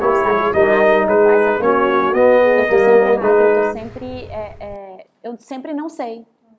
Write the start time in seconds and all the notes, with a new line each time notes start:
0.00 A#3 E4 G4 C#5
0.24 G#3 G#4
0.53 G3 D#4 A#4 D#5
1.06 G#3 G#4 B4
1.59 A#3 C#4 F#4 C#5
2.13 B3 D#5
2.42 G#4
2.67 G3 A#3 A#4
3.19 G#3 D#4 G#4 B4